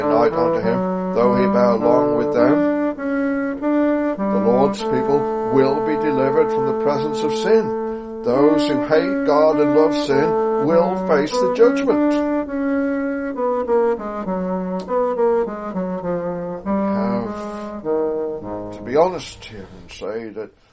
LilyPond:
\new Staff \with { instrumentName = "bassoon" } { \time 4/4 \tempo 4 = 101 d8 e8 fis4 g4 d4 | d'4 cis'4 d'4 g4 | a1~ | a2 d'4 cis'4 |
d'4 a4 fis4 b8 cis'8 | d'4 cis'4. b8 ais8 gis8 | fis4 b8 ais8 gis8 fis8 f4 | g4 gis4 dis4 gis,4 | }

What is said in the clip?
and night unto him, though he bear long with them? The Lord's people will be delivered from the presence of sin. Those who hate God and love sin will face the judgment. We have to be honest here and say that